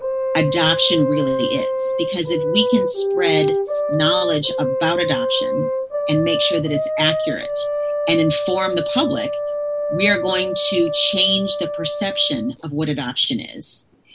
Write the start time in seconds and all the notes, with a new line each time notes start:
0.00 C5
2.23 B4
2.94 G4
3.67 D5
4.43 C5
5.90 D5
6.65 D#5
7.40 D5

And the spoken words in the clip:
adoption really is. Because if we can spread knowledge about adoption and make sure that it's accurate and inform the public, we are going to change the perception of what adoption is